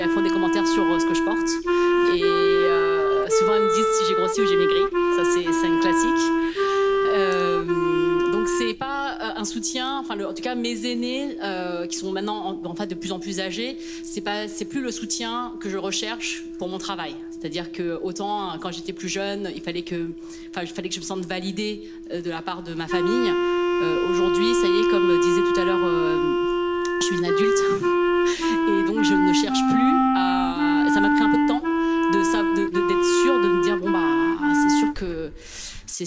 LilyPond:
\new Staff \with { instrumentName = "clarinet" } { \time 4/4 \tempo 4 = 55 e'4. f'8 g'4 a'4 | g'8 f'8 e'4 g'4 f'4 | e'1~ | e'1~ |
e'1~ | e'4 f'2.~ | f'4 g'8 f'8 e'8 d'8 c'4 | d'4 e'4 f'4 e'8 d'8 | }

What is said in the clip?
elles font des commentaires sur euh, ce que je porte. Et euh, souvent elles me disent si j'ai grossi ou j'ai maigri. Ça c'est c'est une classique. Euh, donc c'est pas euh, un soutien. Enfin, le- en tout cas, mes aînés euh, qui sont maintenant en, fait de plus en plus âgés, c'est pas, c'est plus le soutien que je recherche pour mon travail. C'est-à-dire que autant hein, quand j'étais plus jeune, il fallait que, enfin, il fallait que je me sente validée euh, de la part de ma famille. Euh, Aujourd'hui, ça y est, comme disait tout à l'heure, euh, je suis une adulte. Et donc, je ne cherche plus à. Ça m'a pris un peu de temps de d'être sûre de me dire bon bah c'est sûr que c'est